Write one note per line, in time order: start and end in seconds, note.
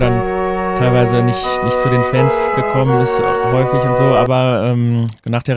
0.00 1.42 F#3
0.00 2.13 F#4
0.00 1.41 A#4
0.00 1.42 C#5
1.42 2.13 B3
1.42 2.83 B4
1.42 2.12 D#5
2.12 2.49 A#3
2.12 2.85 G#4
2.12 2.83 E5
2.52 2.84 G#3
2.83 3.56 A#3
2.83 4.26 F#4
2.83 3.55 C#5
2.83 3.57 F#5
3.58 4.26 B3
3.58 4.26 B4
3.58 4.26 D#5